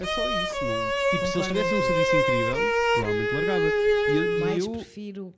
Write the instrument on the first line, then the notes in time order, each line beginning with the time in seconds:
violin
0.03 D#5
0.52 C#5
1.53 C5
2.53 A#4
3.04 G#4